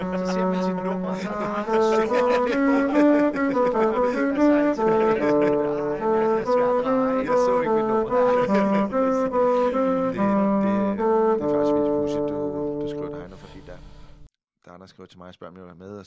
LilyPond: \new Staff \with { instrumentName = "bassoon" } { \time 4/4 \tempo 4 = 145 fis2. gis4 | a4 b4 cis'4 d'4 | cis'8 b8 a8 b8 cis'8 d'4 a8~ | a8 d2 a4 b8~ |
b8 c'4 b4 a4 b8~ | b8 g4 c'4 b4 c'8~ | c'8 g2 a4 d8~ | d1 | }